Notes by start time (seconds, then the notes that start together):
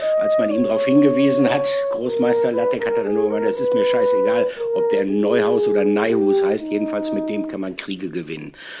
0.00 D#5
0.50 C#5
2.04 A#4
2.52 B4
2.79 A#4
3.04 G#4
3.30 A#4
3.53 B4
4.57 A#4
5.08 G#4
6.08 G4
6.57 D#4